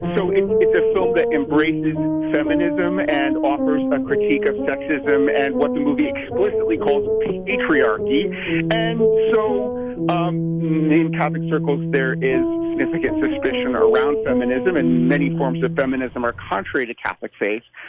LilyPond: \new Staff \with { instrumentName = "tuba" } { \time 4/4 \tempo 4 = 122 f8 g8 a4 ais4 dis4 | dis'4 d'4~ d'16 dis'4 c'8.~ | c'16 gis4 cis'4 a4 b8.~ | b16 cis'8 b8 a8 gis8 a8 fis8 b8 a16~ |
a16 gis8 fis8 e4 a4 b8.~ | b16 e2.~ e8.~ | e4 e'4. dis'8 cis'8 b8 | a4 b4 e2 | }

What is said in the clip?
so it's it's a film that embraces feminism and offers a critique of sexism and what the movie explicitly calls patriarchy. And so, um, in Catholic circles, there is significant suspicion around feminism, and many forms of feminism are contrary to Catholic faith.